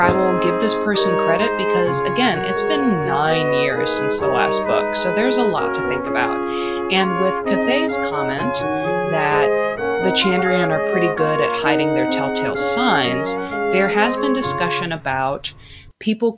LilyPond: <<
  \new Staff \with { instrumentName = "trumpet" } { \time 4/4 \tempo 4 = 129 gis'2 cis''4 c''4 | cis''2. dis''4 | b'4 cis''4 b'2 | ais'4 gis'2 cis''4 |
dis''4 f''8 fis''8 gis''2 | dis''4 fis''4 f''4 dis''4 | cis''4 fis''2 f''4 | dis''8 f''16 fis''16 f''4 dis''8 cis''4. | }
  \new Staff \with { instrumentName = "horn" } { \time 4/4 dis'2 ais'4 gis'4~ | gis'4 ais'2 b'4 | dis'4 ais'4 gis'2 | fis'4 f'2 gis'4~ |
gis'2 cis''2 | c''4 ais'4 gis'8 cis''4 c''8 | ais'2 gis'2 | ais'4 gis'2. | }
  \new Staff \with { instrumentName = "trombone" } { \time 4/4 c'2 dis'2 | f'4 fis'2. | gis'4 dis'2. | cis'2. f'4 |
dis'4 cis'8 dis'8 f'8 fis'8 gis'4~ | gis'4 cis'8 dis'8 f'16 fis'16 gis'4 fis'8 | f'4 dis'2 cis'4~ | cis'2 c'4 f'4 | }
  \new Staff \with { instrumentName = "tuba" } { \time 4/4 gis2 g4 gis4 | cis4 fis8 gis8 ais8 fis8 b4 | ais8 gis8 g4 gis2 | ais8 b8 cis'2. |
c'4 cis'4 cis8 dis8 f8 fis8 | gis4 ais8 c'8 cis'4 gis4 | ais4 dis'4 c'4 cis'4 | fis4 gis2 cis4 | }
>>